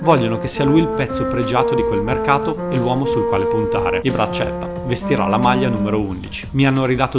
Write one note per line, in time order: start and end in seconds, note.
0.00 0.50 F3
0.54 1.04 A3
1.07 1.55 C4
1.55 2.04 A#3
2.04 2.54 A3
2.55 3.02 F3
3.02 4.02 A#3
4.06 5.00 F3
5.00 6.00 G3